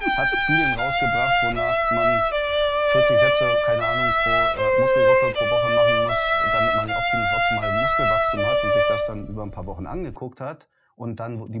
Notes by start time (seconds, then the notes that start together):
0.00 G5
0.77 F5
1.55 E5
2.31 D5
3.80 E5
4.56 C5
5.35 D5
6.08 E5
6.88 F5
7.61 E5
8.36 D5